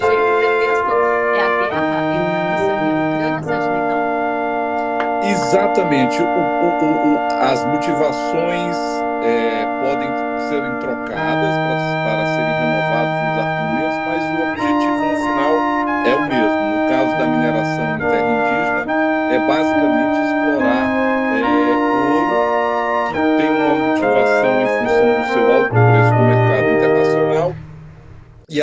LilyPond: <<
  \new Staff \with { instrumentName = "trumpet" } { \time 4/4 \tempo 4 = 70 f''4 d''4 g''2 | f''1~ | f''1~ | f''4 g''2.~ |
g''4 ais''4. gis''8 g''4~ | g''4 f''4 g''2 | gis''4 ais''2 g''4 | f''8 g''16 gis''16 g''4 f''8 dis''4. | }
  \new Staff \with { instrumentName = "horn" } { \time 4/4 c''4 ais'2.~ | ais'1~ | ais'1~ | ais'1~ |
ais'1~ | ais'1 | c''4 ais'4 d''4 ais'4 | c''4 ais'4 gis'8 g'4. | }
  \new Staff \with { instrumentName = "trombone" } { \time 4/4 f'2 dis'2 | d'1~ | d'1~ | d'4 dis'2.~ |
dis'4 f'8 dis'16 f'4~ f'16 dis'4~ | dis'4 d'4 dis'2~ | dis'4 f'2 dis'8 d'16 dis'16~ | dis'4. c'8 d'4 ais4 | }
  \new Staff \with { instrumentName = "tuba" } { \time 4/4 a4 ais4 dis8 f8 g16 dis8. | ais1~ | ais1~ | ais4 dis2. |
dis'4 d'2 dis'4 | dis4 ais4 dis'4 d'4 | c'4 d'4 ais4 dis'4 | gis4 ais4 ais,4 dis4 | }
>>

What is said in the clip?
jeito, o pretexto é a guerra entre a Rússia e a Ucrânia, Sérgio Leitão. Exatamente. O, o, o, as motivações é, podem serem trocadas para, para serem renovados os argumentos, mas o objetivo no final é o mesmo. No caso da mineração em terra indígena, é basicamente explorar é, ouro que tem uma motivação em função do seu alto preço no mercado internacional. E